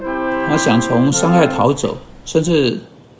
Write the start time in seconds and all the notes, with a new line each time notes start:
0.00 C3 E4 G4 C5
1.11 F3 C4 F4 A4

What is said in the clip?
她想从伤害逃走，甚至